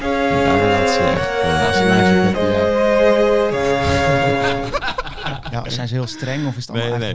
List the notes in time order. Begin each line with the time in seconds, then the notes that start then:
0.00 C#4 G#4 C#5 F5
0.59 C4
1.16 A#3 A#4 F#5
1.74 F#3
2.34 G#3 G#4 C5 D#5
3.51 C#3 C#5 F5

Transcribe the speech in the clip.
Nee, daarin laten ze je echt... eh, Staan ze naast je bed te juichen. Ja, zijn ze heel streng of is het allemaal Nee, eigen nee.